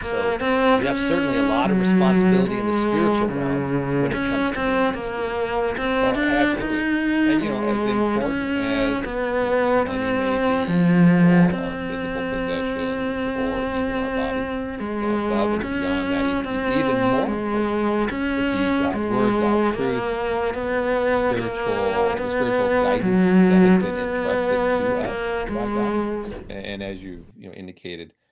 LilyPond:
\new Staff \with { instrumentName = "cello" } { \time 4/4 \tempo 4 = 73 ais8 c'8 cis'4 fis4 gis4 | cis4 cis'8 c'8 ais4 c'8 d'8 | dis'4 gis4 cis'4 b4 | c'4 f4 c'2~ |
c'2 gis4 cis'4 | c'4 gis4 cis'4 gis4 | ais4 b4 ais4 b4 | fis4 b4. ais8 gis4 | }